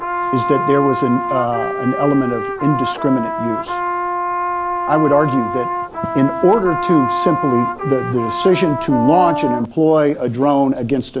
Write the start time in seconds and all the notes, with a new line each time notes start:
0.00 F4
1.52 G4
2.59 F4
2.97 E4
3.67 F4
5.93 E4
6.64 F4
7.78 G4
8.16 F4
8.51 E4
8.88 D4